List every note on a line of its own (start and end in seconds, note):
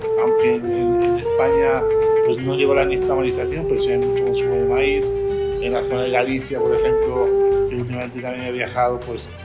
0.00 0.59 A4
0.62 1.21 F4
1.21 1.78 A#4
1.78 2.38 A4
2.42 3.59 F#4
3.59 6.55 G4
6.55 7.13 A4
7.13 7.73 G4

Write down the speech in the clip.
Aunque en, en, en España pues no llegó la nixtamalización, pero sí hay mucho consumo de maíz. En la zona de Galicia, por ejemplo, que últimamente también he viajado, pues